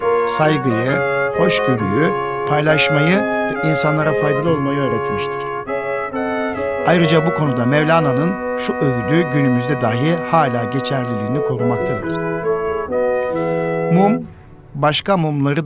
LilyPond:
<<
  \new Staff \with { instrumentName = "trumpet" } { \time 4/4 \tempo 4 = 135 cis''4. dis''8 f''4 dis''4 | cis''2 f''4 gis''4 | f''4 dis''4 cis''2~ | cis''8. e''4 fis''4 e''4~ e''16~ |
e''8. dis''2.~ dis''16~ | dis''1~ | dis''2 e''4 b'4 | cis''4 dis''4 e''2 | }
  \new Staff \with { instrumentName = "horn" } { \time 4/4 ais'4. c''8 cis''4 c''4 | gis'2 cis''4 dis''4 | cis''4 c''4 gis'2~ | gis'8. cis''4 dis''4 cis''4~ cis''16~ |
cis''8. b'2.~ b'16~ | b'1~ | b'2. gis'4 | a'8 gis'8 fis'4 gis'2 | }
  \new Staff \with { instrumentName = "trombone" } { \time 4/4 f'4 fis'4 gis'4. fis'8 | f'2 gis'2~ | gis'4. fis'16 f'2~ f'16~ | f'8. gis'4 a'4 gis'4 fis'16~ |
fis'1~ | fis'1~ | fis'2 b4 e'4~ | e'4 b2. | }
  \new Staff \with { instrumentName = "tuba" } { \time 4/4 ais4 fis4 cis4 gis4 | cis2 cis'4 c'4 | cis'4 gis4 cis2~ | cis8. cis'4 c'4 cis'8 b8 ais16~ |
ais8. b2.~ b16~ | b1~ | b4. a8 gis8 fis8 e4 | a4 b4 e2 | }
>>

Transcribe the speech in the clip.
saygıyı, hoşgörüyü, paylaşmayı ve insanlara faydalı olmayı öğretmiştir. Ayrıca bu konuda Mevlana'nın şu öğüdü günümüzde dahi hala geçerliliğini korumaktadır. Mum başka mumları